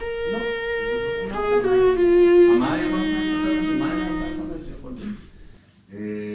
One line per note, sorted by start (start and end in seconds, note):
0.00 1.30 A#4
1.33 1.64 G#4
1.64 1.96 F#4
1.96 2.60 F4
2.60 4.55 D#4